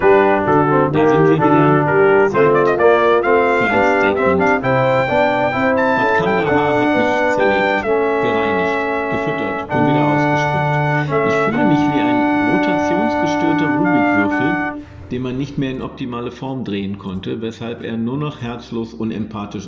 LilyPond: <<
  \new Staff \with { instrumentName = "trumpet" } { \time 4/4 \tempo 4 = 130 b'4 a'4 g'4 a'4 | ais'4 c''8 d''16 dis''16 d''4 f''4~ | f''4 e''8 f''8 g''2~ | g''8 a''4 g''8 fis''2 |
g''4 e''2.~ | e''4 fis''2. | e''4 fis''2.~ | fis''2 f''4 fis''4 | }
  \new Staff \with { instrumentName = "horn" } { \time 4/4 g'4 fis'4 g'4 fis'4 | g'4 f'2. | g'2 c''4 d''4 | c''4 a'2 b'4~ |
b'4 a'2.~ | a'1~ | a'1~ | a'1 | }
  \new Staff \with { instrumentName = "trombone" } { \time 4/4 d'4. c'8 ais4 d'4~ | d'4 c'4 ais4 c'4 | d'4 c'8 d'8 e'4 d'4 | e'2 d'2~ |
d'4 cis'2.~ | cis'4 d'2. | cis'4 d'2.~ | d'1 | }
  \new Staff \with { instrumentName = "tuba" } { \time 4/4 g4 d4 dis4 d4 | g4 a4 ais4 a4 | b4 c'4 c4 b4 | c'4 cis'4 d'4 b4 |
g4 a2.~ | a4 d2. | a4 d'2.~ | d'1 | }
>>